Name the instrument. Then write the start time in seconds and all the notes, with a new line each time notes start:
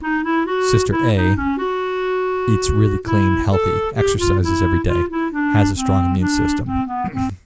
clarinet
0.01 D#4
0.23 E4
0.46 F#4
0.89 E4
1.14 D#4
1.36 C#4
1.57 F#4
3.04 E4
3.49 A4
3.95 G4
4.17 F4
4.41 E4
4.86 F4
5.09 E4
5.31 D4
5.74 C4
6.18 D4
6.63 C4
6.86 B3
7.12 C4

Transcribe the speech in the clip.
Sister A eats really clean, healthy, exercises every day, has a strong immune system.